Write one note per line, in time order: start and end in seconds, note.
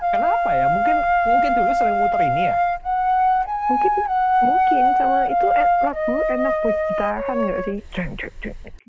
0.00 2.78 F5
2.82 3.44 F#5
3.45 4.06 G#5
4.06 5.28 F#5
5.28 5.90 F5
5.91 7.14 D#5
7.14 7.76 C#5